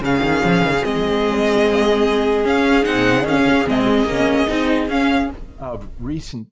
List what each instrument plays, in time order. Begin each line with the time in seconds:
0.00 cello C#3, viola C#4, violin G#4 F5
0.22 cello D#3
0.43 cello F3
0.62 cello C#3
0.83 cello G#3, viola C4, violin D#5
2.43 viola C#4, cello C#4, violin F5
2.82 cello C4, viola D#4, violin F#5
3.24 cello C#4, viola C#4, violin F5
3.65 cello G#3, viola C4, violin D#5
4.04 cello A#3, viola C#4
4.47 cello C4, viola D#4
4.88 cello C#4, viola C#4, violin F5